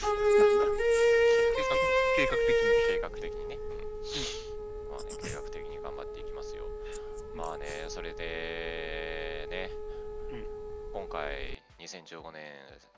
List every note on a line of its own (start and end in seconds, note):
0.02 0.78 G#4
0.78 1.54 A#4
1.54 2.31 C5
2.31 3.05 A#4
3.05 11.51 G#4